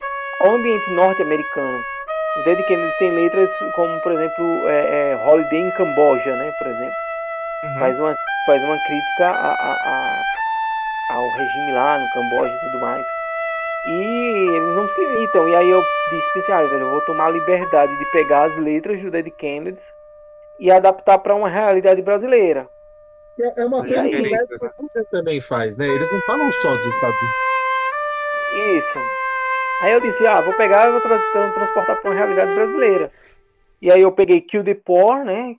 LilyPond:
\new Staff \with { instrumentName = "trumpet" } { \time 4/4 \tempo 4 = 58 cis''2 dis''2 | e''1 | g''4 fis''8 g''8 a''4 g''4 | e''2 d''2~ |
d''4 cis''4 d''2~ | d''1~ | d''4 b'4 c''4 d''4 | c''4 b'8 a'4. g'4 | }